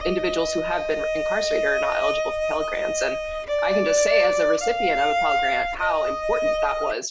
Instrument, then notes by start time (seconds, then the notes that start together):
violin
0.00 D#5
3.48 D5
4.60 F5
5.79 D#5